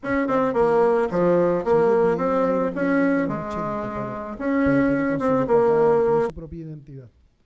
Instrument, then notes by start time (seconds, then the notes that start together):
bassoon
0.03 C#4
0.27 C4
0.53 A#3
1.11 F3
1.64 A#3
2.17 C4
2.75 C#4
3.28 G#3
4.38 C#4
5.19 C4
5.47 A#3